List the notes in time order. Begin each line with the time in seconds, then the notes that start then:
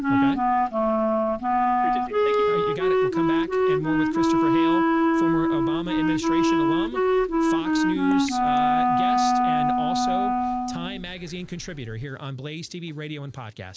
0.00 C#4
0.34 B3
0.70 A3
1.39 B3
2.09 G#4
2.77 F#4
3.11 E4
3.47 F#4
3.80 D#4
4.11 E4
5.84 D#4
6.19 E4
6.92 F#4
7.28 E4
7.61 D#4
7.94 C#4
8.27 B3